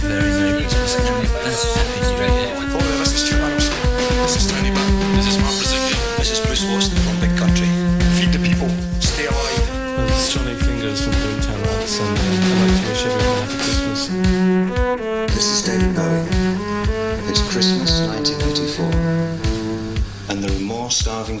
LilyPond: \new Staff \with { instrumentName = "cello" } { \time 4/4 \tempo 4 = 96 d'4 b4 ais4 b4 | cis'4 d'4 b4 g4~ | g4 c'8 ais8 a8 g8 f4~ | f2~ f8 ais4 c'8~ |
c'8 cis'2 a8 gis8 fis8~ | fis8 b4 cis'4 fis4 b8 | a8 gis8 fis8 e8 fis8 gis8 a8 gis8 | fis8 e8 d4 e4 a,4 | }